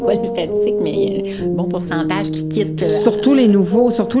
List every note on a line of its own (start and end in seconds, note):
0.00 0.46 A#3
0.47 0.92 G#3
0.92 1.38 G3
1.39 1.85 F3
1.85 2.77 D#3
2.79 3.70 G#3
3.70 4.16 A#3